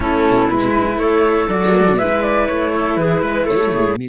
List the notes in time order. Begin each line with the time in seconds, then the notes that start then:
0.00 A3 C#4 E4 A4
0.49 G#3 E4 B4
0.96 A3 A4 C#5
1.48 F#3 F#4 D5
1.96 G#3 E4 B4 E5
2.22 D5
2.47 A3 C#5
2.74 A4
2.96 E3 G#4 B4
3.22 G#3 B4
3.45 A3 A4 C#5
3.72 G#4